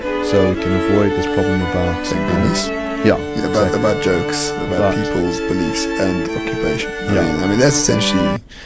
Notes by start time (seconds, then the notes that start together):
0.00 B3 D4 G#4 B4
0.28 D5
0.52 C#4 E4 A4 E5
1.08 D4 F#5
1.59 B3 B4
2.11 G3 E5
2.62 A3 C#4 A4
3.15 D3 D4 F#5
4.72 D4
5.23 C#4 E4 A5
6.27 A3 G5
6.80 D4 F#5
7.33 D3
7.82 G3 B4 D5